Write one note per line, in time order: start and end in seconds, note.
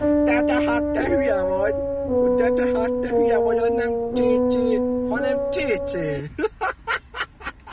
0.00 1.02 D4
1.06 2.07 C#4
2.07 3.08 B3
3.08 4.12 A#3
4.13 5.15 B3
5.15 6.18 C#4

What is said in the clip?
te te hát te hülye vagy, de hát te hülye vagy, az nem CC, hanem CC.